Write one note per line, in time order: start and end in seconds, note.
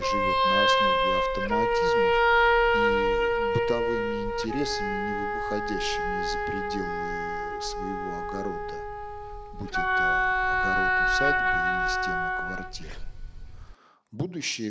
0.00 1.49 C5
1.49 4.47 A#4
4.47 9.72 G#4
9.72 12.72 F#4